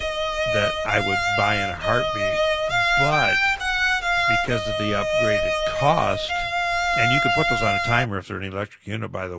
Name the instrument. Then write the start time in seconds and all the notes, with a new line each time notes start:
violin
0.00 D#5
0.87 F5
1.81 D#5
2.69 F5
3.11 G5
3.59 F#5
4.01 F5
4.49 D#5
6.28 F5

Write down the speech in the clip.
that I would buy in a heartbeat. But because of the upgraded cost, and you could put those on a timer if they're an electric unit, by the